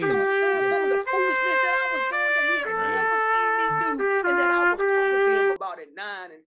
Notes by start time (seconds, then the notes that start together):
0.01 G4
1.05 C5
2.12 D5
2.65 A4
3.98 G4
4.23 F4
4.79 G4